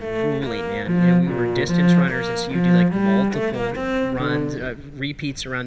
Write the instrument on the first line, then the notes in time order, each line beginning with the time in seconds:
cello
0.00 A3
0.44 A#3
0.87 F3
1.26 A#2
1.67 F3
2.08 A#3
2.53 F3
2.91 G3
3.33 A3
3.54 A#3
3.75 C4
4.18 D3